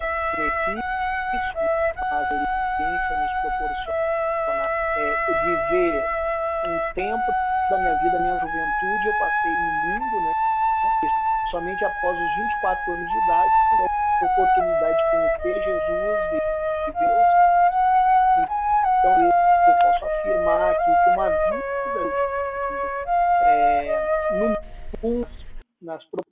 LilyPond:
\new Staff \with { instrumentName = "flute" } { \time 4/4 \tempo 4 = 78 e''4 fis''4 e''8 fis''4.~ | fis''4 e''2.~ | e''4 fis''2 gis''4~ | gis''4 a''2 gis''4~ |
gis''4 a''4 gis''8 fis''8 e''4 | dis''2 f''4 fis''4 | gis''8 fis''8 f''4 dis''4 f''8 dis''8 | cis''2 f''4 dis''4 | }